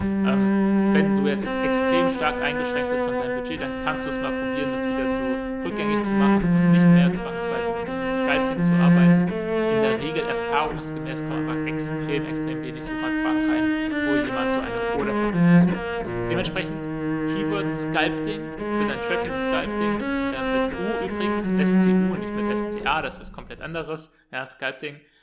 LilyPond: \new Staff \with { instrumentName = "cello" } { \time 4/4 \tempo 4 = 84 g2 c'4 b4~ | b4 c'2. | gis8 g8 f4 ais4 c'4 | f4 a4 ais4 dis4~ |
dis2 dis'4. d'8 | c'8 ais8 gis8 f8 ais8 ais,8 dis4~ | dis2 gis8 ais8 c'8 gis8 | cis'8 c'8 ais8 gis8 fis4 gis4 | }